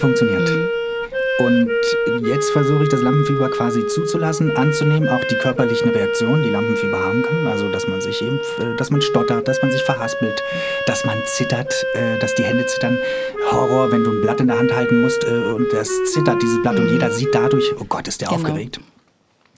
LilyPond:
\new Staff \with { instrumentName = "clarinet" } { \time 4/4 \tempo 4 = 108 ais'2 c''4 ais'4 | gis'1 | ais'4 c''4 ais'2~ | ais'1 |
gis'4 c''4 cis''2~ | cis''4 c''2. | gis'2 ais'2 | gis'8 fis'8 f'4 ais'4 gis'4 | }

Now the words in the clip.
funktioniert. Mhm. Und jetzt versuche ich das Lampenfieber quasi zuzulassen, anzunehmen, auch die körperlichen Reaktionen, die Lampenfieber haben kann. Also, dass man sich eben, äh, dass man stottert, dass man sich verhaspelt, dass man zittert, äh, dass die Hände zittern. Horror, wenn du ein Blatt in der Hand halten musst äh, und das zittert, dieses Blatt, mhm. und jeder sieht dadurch, oh Gott, ist der genau. aufgeregt.